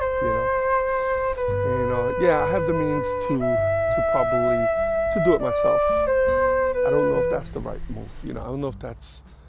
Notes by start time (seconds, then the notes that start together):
0.00 C5
1.35 B4
3.39 E5
5.39 D5
6.06 C5
6.73 B4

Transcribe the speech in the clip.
You know. And uh, yeah, I have the means to to probably to do it myself. I don't know if that's the right move. You know, I don't know if that's